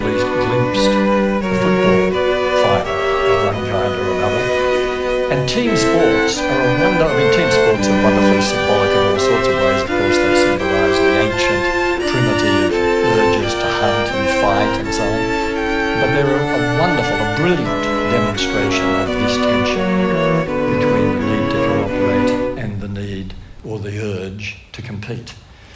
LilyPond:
<<
  \new Staff \with { instrumentName = "violin" } { \time 4/4 \tempo 4 = 85 b'2 cis''4 d''4 | e''4 dis''2. | e''8 fis''8 g''4 fis''4 g''4~ | g''4 e''4 f''4 g''4 |
a''4 ais''4 a''4 g''4~ | g''4 a''4 g''4 fis''4~ | fis''4 e''4 fis''8 e''8 d''4 | cis''4 b'4 cis''4 b'4 | }
  \new Staff \with { instrumentName = "violin" } { \time 4/4 fis'4 b'4 ais'4 b'4 | cis''4 b'2. | a'4 b'4 c''4 b'4 | d''4 c''4 b'4 c''4~ |
c''4 d''4 a'4 d''4 | c''8 ais'8 a'2.~ | a'4 b'4 fis'2~ | fis'2 e'4 d'4 | }
  \new Staff \with { instrumentName = "viola" } { \time 4/4 d'2 fis'2 | g'4 fis'2. | e'4 d'4 a'4 d'4 | g'2 f'4 g'4 |
f'1 | e'2. d'4~ | d'2 cis'4 b4 | ais4 b4. ais8 b4 | }
  \new Staff \with { instrumentName = "cello" } { \time 4/4 b4 g4 fis4 b4 | ais4 b2. | c'4 b4 a4 g4 | b4 c'4 d'4 e'4 |
f'4 d'4 c'4 ais4 | c'4 cis'2 d'4~ | d'4 gis4 ais4 b4 | fis8 e8 d4 cis4 b,4 | }
>>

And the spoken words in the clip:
least glimpsed a football final of one kind or another. And team sports are a wonder. I mean, team sports are wonderfully symbolic in all sorts of ways. Of course, they symbolise the ancient, primitive urges to hunt and fight and so on. But they're a, a wonderful, a brilliant demonstration of this tension between the need to cooperate and the need or the urge to compete.